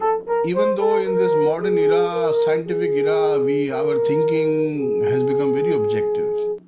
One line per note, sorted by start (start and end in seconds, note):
0.00 0.26 A4
0.26 0.53 A#4
0.53 0.79 C5
0.79 1.05 A4
1.05 1.57 A#4
1.58 2.11 G#4
2.12 2.65 A#4
2.66 3.69 G#4
3.69 4.74 A#4
4.74 6.58 G#4